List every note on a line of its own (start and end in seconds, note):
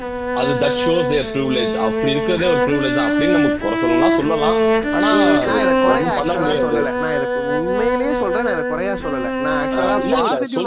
0.00 1.20 B3
1.21 2.41 A3
2.41 2.69 B3
2.69 3.59 D4
3.59 4.19 E4
4.23 4.83 A3
4.83 5.43 D4
5.44 6.01 C4
6.01 9.01 B3
9.02 10.22 C4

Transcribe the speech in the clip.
அது தட் ஷோஸ் தேர் ப்ரிவிலேஜ் அப்படி இருக்கிறதே ஒரு ப்ரிவிலேஜ் தான். அப்படின்னு நமக்கு குறை சொல்லலாம் சொல்லலாம். ஆனா நான் இத குறையா ஆக்சுவலா. சொல்லல. நான் இத உண்மையிலேயே சொல்றேன் நான் இத குறையா சொல்லல. நான் ஆக்சுவலா பாசிட்டிவ்.